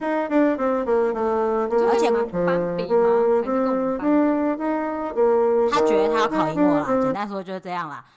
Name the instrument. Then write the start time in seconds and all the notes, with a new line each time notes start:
bassoon
0.01 D#4
0.29 D4
0.57 C4
0.85 A#3
1.13 A3
1.69 A#3
2.32 F3
2.88 A#3
3.44 C4
4.00 D4
4.58 D#4
5.14 A#3
5.73 D#3
6.30 D#4
6.54 D4
6.86 C4